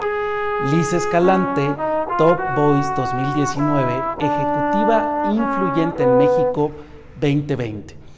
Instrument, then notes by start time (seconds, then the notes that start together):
trombone
0.00 G#4
1.20 C#4
1.77 D#4
2.09 F4
2.38 F#4
3.58 E4
4.19 D4
5.35 C#4
5.96 B3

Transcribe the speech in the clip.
Liz Escalante, Top Voice 2019, ejecutiva influyente en México 2020